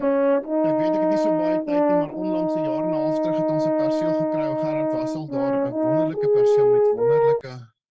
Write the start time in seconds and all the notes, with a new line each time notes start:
0.00 C#4
0.43 D#4
1.66 D4
2.11 D#4
5.28 C#4
5.70 D#4
6.13 G#4
6.97 A#4